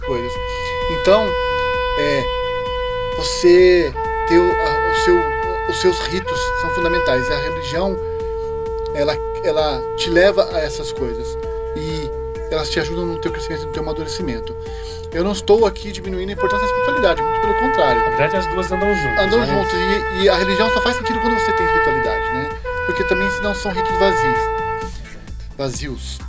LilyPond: \new Staff \with { instrumentName = "oboe" } { \time 4/4 \tempo 4 = 77 b'1~ | b'4 a'2. | b'2 a'2~ | a'1~ |
a'1~ | a'4 b'4 a'2 | gis'4 a'4 b'4 a'4~ | a'4 b'4. a'4. | }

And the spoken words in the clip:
coisas. Então, é, você ter o, o seu, os seus ritos são fundamentais. E a religião, ela, ela te leva a essas coisas. E elas te ajudam no teu crescimento no teu amadurecimento. Eu não estou aqui diminuindo a importância da espiritualidade, muito pelo contrário. Na verdade, as duas andam juntas. Andam mas- juntos e, e a religião só faz sentido quando você tem espiritualidade, né? Porque também senão são ritos vazios, vazios,